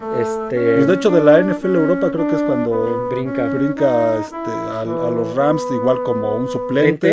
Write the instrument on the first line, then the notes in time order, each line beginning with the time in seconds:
bassoon
0.00 A3
0.54 C#4
1.06 D4
1.61 C#4
2.16 D4
2.70 B3
3.23 C#4
3.76 D#4
4.31 E4
4.85 E3
5.36 B3